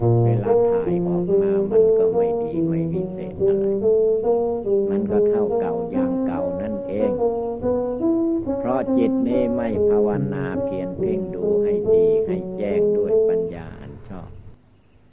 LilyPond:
\new Staff \with { instrumentName = "tuba" } { \time 4/4 \tempo 4 = 142 ais,4 ais4 f4 g4 | a4 ais4 e4 fis4 | g4 a4 ais4 g4 | gis4 ais4 c'4 cis'4~ |
cis'8 b8 ais4 b4 e'4 | cis'4 c'4 cis'4 gis4 | cis4 cis'4 fis4 gis4 | a4 fis4 gis4 a4 | }